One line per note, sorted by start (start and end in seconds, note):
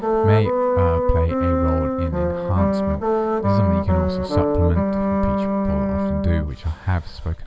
0.00 0.42 A3
0.42 1.27 B3
1.27 2.11 C4
2.11 2.54 F3
2.54 2.97 G3
3.00 3.41 A3
3.41 3.84 G3
3.87 4.27 F#3
4.27 4.70 D3
4.74 6.46 G3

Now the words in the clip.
May uh, play a role in enhancement. This is something you can also supplement, what people often do, which I have spoken